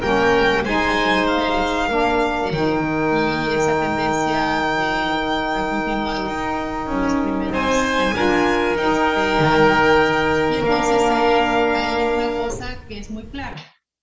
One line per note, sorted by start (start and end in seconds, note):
0.00 0.65 A#3
0.00 0.64 C#4
0.00 0.62 A#4
0.00 0.63 G5
0.64 1.89 G#3
0.64 1.89 D#4
0.64 1.88 C5
0.64 1.27 G#5
1.27 2.52 F5
1.88 2.51 A#3
1.88 2.51 D4
1.88 7.51 A#4
2.51 6.25 D#3
2.51 8.15 D#4
2.51 7.52 G5
6.25 6.86 D#4
6.86 7.48 C#4
7.50 8.13 C4
7.50 8.14 C5
7.50 8.77 G#5
8.15 8.75 D4
8.15 8.77 F4
8.15 12.53 A#4
8.75 9.38 D#4
8.75 10.63 D#4
8.75 10.64 G5
9.39 10.62 D#3
10.62 12.50 A#3
10.62 12.50 D4
10.62 12.52 F5